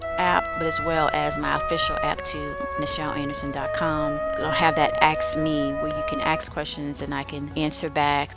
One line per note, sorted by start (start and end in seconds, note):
0.00 1.42 E5
1.42 2.13 D#5
2.15 3.57 C#5
3.57 6.43 D#5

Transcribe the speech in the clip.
app, but as well as my official app to NichelleAnderson.com. It'll have that Ask Me where you can ask questions and I can answer back